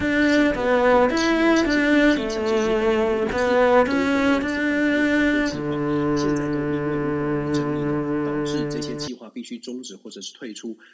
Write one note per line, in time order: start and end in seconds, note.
0.00 0.54 D4
0.54 1.09 B3
1.10 1.65 E4
1.65 2.16 D4
2.16 3.26 A3
3.32 3.86 B3
3.86 4.41 C#4
4.41 5.51 D4
5.52 9.08 D3